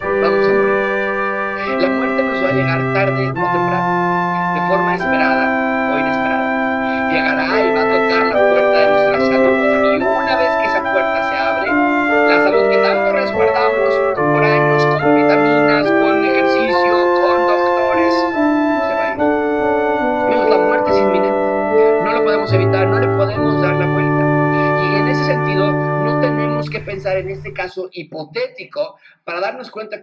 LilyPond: <<
  \new Staff \with { instrumentName = "trumpet" } { \time 4/4 \tempo 4 = 72 d''2 e''2 | a''2 g''2~ | g''4 e''4 g''4 e''4 | a''4 g''4 f''4 e''8 f''16 e''16~ |
e''4 d''4 f''4 g''4 | a''2. fis''4~ | fis''4 e''2. | d''1 | }
  \new Staff \with { instrumentName = "horn" } { \time 4/4 b'2 c''2~ | c''1~ | c''2 d''4 c''8 d''8 | e''2~ e''8 d''4. |
cis''4 a'4 d''4. c''8~ | c''2 e''4 a'4 | b'2 a'4 g'4 | fis'1 | }
  \new Staff \with { instrumentName = "trombone" } { \time 4/4 g'1 | f'2 e'2~ | e'4 a'4 g'2 | e'2 f'8 a'8 ais'8 e'8 |
a'8 g'8 f'4 a'4 g'4 | f'2 e'4 d'4~ | d'2. cis'4 | d'1 | }
  \new Staff \with { instrumentName = "tuba" } { \time 4/4 g2 c'4 c4 | f2 c'2~ | c'2 b4 c'4 | cis'2 d'4 g4 |
a4 d4 d'4 e'4 | f'4. e'8 d'8 cis'8 d'8 cis'8 | b8 a8 g4 a4 a,4 | d1 | }
>>